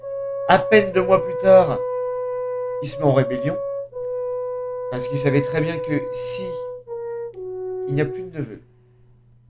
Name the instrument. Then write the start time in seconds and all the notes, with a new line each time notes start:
horn
0.00 C#5
0.92 B4
2.89 C#5
3.92 B4
6.87 A#4
7.34 F#4